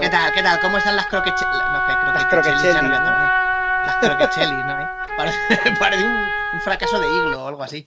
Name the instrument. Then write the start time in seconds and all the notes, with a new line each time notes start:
oboe
0.00 G#4
1.11 F#4
5.08 G#4
6.81 A#4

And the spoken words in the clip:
¿Qué tal? ¿Qué tal? ¿Cómo están las croquechelis? No, que croquechelis ya no ¿no? también. Las croquechelis, ¿no? ¿Eh? Parece, parece un, un fracaso de iglo o algo así.